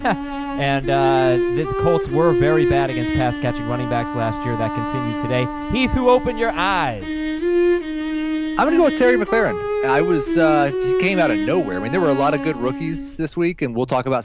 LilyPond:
\new Staff \with { instrumentName = "viola" } { \time 4/4 \tempo 4 = 146 cis'2 f'2 | g'4 f'2 dis'4 | d'1~ | d'1~ |
d'4 dis'4 f'4 dis'4~ | dis'4 cis'8 dis'8 f'8 g'8 gis'4~ | gis'4 e'4 fis'4 dis'4 | cis'1 | }